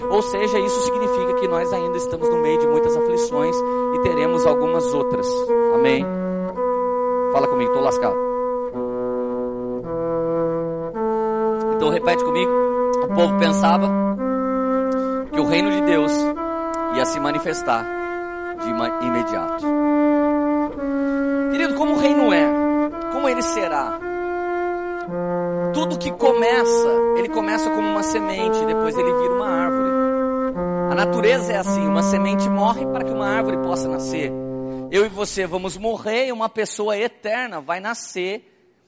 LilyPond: \new Staff \with { instrumentName = "bassoon" } { \time 4/4 \tempo 4 = 55 b2 ais4 b4~ | b4 ais8 fis8 b2 | b,4 e4 a4 b4 | g4 c'4 d'4 e'4 |
f'4 e'4 d'4 cis'4 | d'4 e'4 f'4 f4 | ais4 dis'4 a8 b8 c'4 | f4 g4 c2 | }